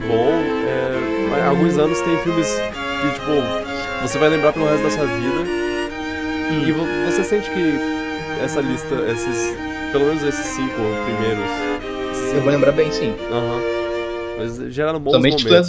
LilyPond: <<
  \new Staff \with { instrumentName = "violin" } { \time 4/4 \tempo 4 = 132 a'2 c''2 | cis''4 dis''4 f''4 dis''4 | f''4 g''4 gis''2 | ais''4 g''2 gis''4 |
g''1 | gis''4 g''2. | f''2 dis''2~ | dis''4 d''2. | }
  \new Staff \with { instrumentName = "violin" } { \time 4/4 e'2 a'2 | ais'4 c''4 cis''4 dis''4 | cis''2 c''4 cis''8 b'8 | ais'1~ |
ais'1~ | ais'2. c''4~ | c''4 ais'8 gis'8 g'2 | a'4 ais'2. | }
  \new Staff \with { instrumentName = "viola" } { \time 4/4 c'2 e'4 f'4~ | f'4 gis'2.~ | gis'4 ais'4 dis'4 f'4~ | f'4 dis'2 f'4 |
dis'1 | f'4 dis'2.~ | dis'4 d'4 dis'2~ | dis'4 f'2. | }
  \new Staff \with { instrumentName = "cello" } { \time 4/4 a8 b8 c'8 b8 a8 g8 f4 | ais4 gis4 cis'4 c'4 | cis'8 c'8 ais4 gis4 cis'4 | d'4 dis'2 d'4 |
dis'2 dis2 | ais4 dis'4. d'8 c'8 ais8 | gis4 ais8 b8 c'2~ | c'4 ais2. | }
>>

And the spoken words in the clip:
bom. é, alguns anos tem filmes que, tipo, você vai lembrar pelo resto da sua vida. bom. Hum. E vo- você sente que essa lista, esses. Pelo menos esses cinco primeiros. Esses Eu cinco. vou lembrar bem, sim. Aham. Mas geraram bons Somente momentos.